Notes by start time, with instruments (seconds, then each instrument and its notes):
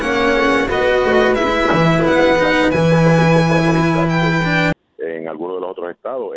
0.00 double bass A#3, cello C#4, flute C#5, violin F#5
0.68 double bass B3, cello F#4, flute B4, violin D#5
1.04 double bass A3
1.34 double bass G#3, cello E4, violin E5
1.72 double bass E3
2.04 double bass B3, violin F#5
2.38 cello D#4
2.70 double bass E3, cello E4, violin G#5
4.09 violin G5
4.44 cello D4